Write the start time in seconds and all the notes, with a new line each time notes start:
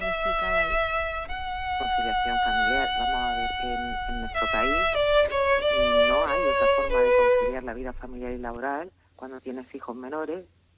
0.00 E5
1.28 F#5
4.33 E5
4.94 D5
5.30 C#5
5.61 D5
6.27 C#5
6.89 B4